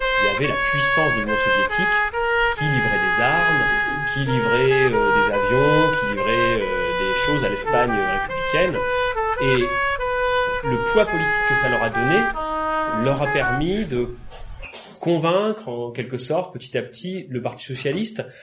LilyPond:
\new Staff \with { instrumentName = "oboe" } { \time 4/4 \tempo 4 = 141 c''4 cis''2 c''4 | gis'4 ais'4 gis'2~ | gis'2 ais'4 gis'8 ais'8~ | ais'8 b'2 c''4 b'8~ |
b'2 a'8 g'4 c''8~ | c''8 b'4 a'8 b'8 cis''4 b'8~ | b'4 ais'4 gis'2 | g'4 dis'2 gis'8 fis'8 | }